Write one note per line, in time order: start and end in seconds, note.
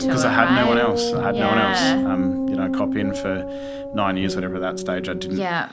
0.00 0.60 C4
0.63 1.78 A#3
1.78 2.98 C4
3.01 4.21 C#4
4.21 5.40 F#3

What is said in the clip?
because I had no one else. I had no one else. Um, you know, cop in for nine years, whatever. At that stage, I didn't. Yeah.